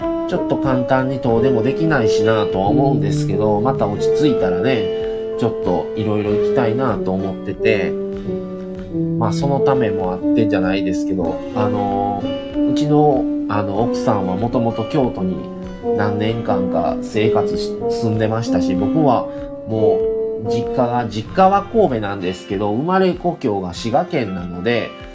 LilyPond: \new Staff \with { instrumentName = "tuba" } { \time 4/4 \tempo 4 = 91 e'8 dis'8 cis'4 gis4 a4 | d4 gis4 a2~ | a4. gis4 fis4 g8~ | g8 fis4 e4 a4 d'8~ |
d'4 cis'8 b4 cis'8 d'4~ | d'8 cis'8 b4 cis'4 fis4 | ais4 b4 gis4 ais4 | c'4 cis'4 a4 ais4 | }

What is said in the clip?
ちょっと簡単に遠出もできないしなとは思うんですけど、また落ち着いたらね、ちょっといろいろ行きたいなと思ってて、まあそのためもあってじゃないですけど、あのうちのあの奥さんはもともと京都に何年間か生活し、住んでましたし、僕はもう実家が、実家は神戸なんですけど、生まれ故郷が滋賀県なので、